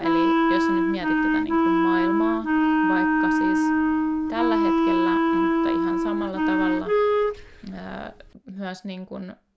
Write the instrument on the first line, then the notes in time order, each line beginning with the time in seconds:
clarinet
0.00 E4
0.98 D#4
1.46 E4
2.41 D#4
4.34 E4
6.33 D#4
6.84 G#4